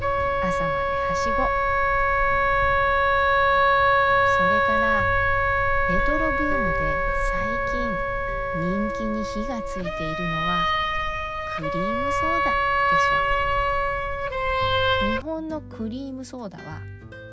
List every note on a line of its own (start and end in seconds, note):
0.00 9.83 C#5
9.83 11.61 D#5
11.61 14.30 C#5
14.30 15.20 C5